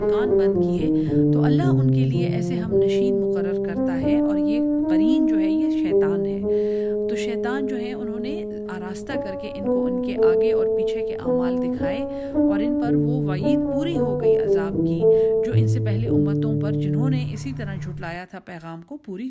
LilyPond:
\new Staff \with { instrumentName = "tuba" } { \time 4/4 \tempo 4 = 112 gis8 g8 f8 dis8 d4 c4 | f4 g2 c'8 d'8~ | d'4 dis'2 g4 | gis1~ |
gis4 cis'4 b4 a4~ | a4 b4 cis'4 d'4 | d4 d'8 cis'8 b8 a8 g8 e8 | a4 a,4 d2 | }